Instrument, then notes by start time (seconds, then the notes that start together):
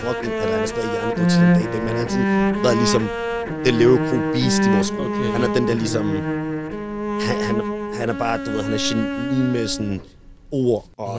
cello
0.00 A#3
0.24 A3
0.69 A#3
1.16 F3
1.61 A#2
2.08 G3
2.54 G#3
3.00 A#3
3.48 D#3
4.41 G3
4.85 G#3
5.79 D#3
6.70 G#3
8.08 C#4